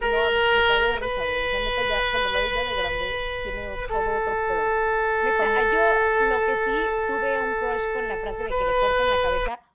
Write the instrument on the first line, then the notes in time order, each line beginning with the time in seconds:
oboe
0.01 A#4
1.00 B4
3.89 A4
8.50 B4